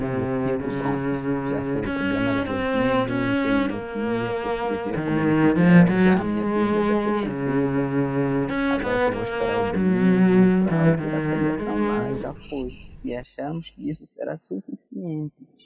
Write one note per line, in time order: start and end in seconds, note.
0.00 0.60 C3
0.60 1.83 C#3
1.85 2.46 C#4
2.46 3.08 C4
3.08 3.69 C#4
3.69 4.93 A#3
4.96 5.55 D#3
5.55 5.86 F3
5.88 6.17 F#3
6.17 7.25 G#3
7.26 8.49 C#3
8.49 8.80 C#4
8.82 9.12 B3
9.12 9.74 A#3
9.75 10.67 F#3
10.70 10.97 E3
10.97 11.58 D#3
11.58 12.20 G#3